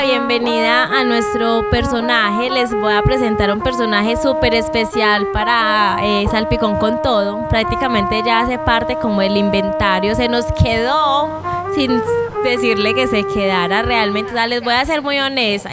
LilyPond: \new Staff \with { instrumentName = "trombone" } { \time 4/4 \tempo 4 = 134 cis'4 dis'4 gis'2 | cis'8 dis'8 f'8 fis'8 gis'2 | f'4 dis'2 gis'8 g'8 | f'8 dis'8 f'4 dis'2~ |
dis'4 f'2 dis'4~ | dis'1~ | dis'4. f'8 g'8 a'8 ais'8 gis'8 | g'1 | }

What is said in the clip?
bienvenida a nuestro personaje? Les voy a presentar un personaje súper especial para eh, Salpicón con todo. Prácticamente ya hace parte como el inventario. Se nos quedó sin decirle que se quedara realmente. O sea, les voy a ser muy honesta.